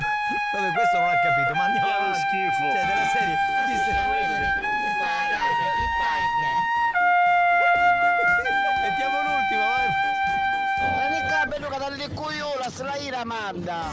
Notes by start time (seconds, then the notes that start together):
0.00 G#5
0.75 F5
1.54 G5
4.62 G#5
5.40 A#5
6.93 F5
8.44 G5